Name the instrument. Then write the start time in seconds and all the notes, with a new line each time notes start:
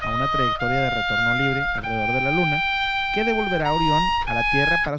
oboe
0.00 D#5
0.58 F5
1.82 G5
3.64 A#5
4.26 G#5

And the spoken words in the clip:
a una trayectoria de retorno libre alrededor de la Luna, que devolverá a Orión a la Tierra para